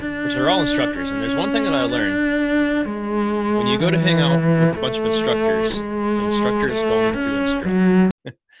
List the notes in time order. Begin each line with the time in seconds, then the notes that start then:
0.00 D4
0.95 C#4
1.90 D4
2.85 G#3
3.79 E3
4.75 A3
5.73 G#3
6.68 A3
7.13 C#4
7.64 F#3